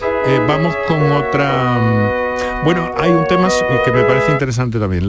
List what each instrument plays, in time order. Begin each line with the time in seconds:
0.00 tuba E4, trombone G#4, horn B4, trumpet E5
0.21 tuba D#4
0.48 tuba C#4, horn C#5
0.97 tuba A#3, trombone F#4
1.46 tuba B3, horn B4, trumpet D#5
2.94 tuba A#3, horn C#5, trumpet C#5
3.42 tuba B3, horn B4, trumpet D#5
3.68 tuba A#3
3.92 tuba G#3, trombone G#4, trumpet E5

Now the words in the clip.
Eh, vamos con otra mm, bueno, hay un tema que me parece interesante también.